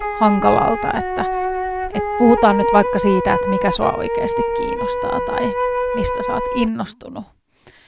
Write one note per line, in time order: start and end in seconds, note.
0.00 0.93 G#4
0.93 1.88 F#4
1.92 2.36 G#4
2.36 2.81 A#4
2.81 3.77 B4
3.81 4.76 A#4
4.76 6.67 B4